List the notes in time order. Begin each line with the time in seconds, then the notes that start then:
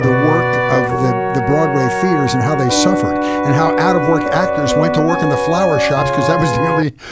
0.00 B2 F#4 B4 D5
0.88 F#3 A#4 C#5
2.67 D4 B4
4.22 C#4 D5
4.65 B3
5.07 C#4 B4 G#5
5.54 D5
5.95 C#3 F4 C#5
6.40 B4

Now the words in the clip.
the work of the, the Broadway theaters and how they suffered and how out of work actors went to work in the flower shops because that was the only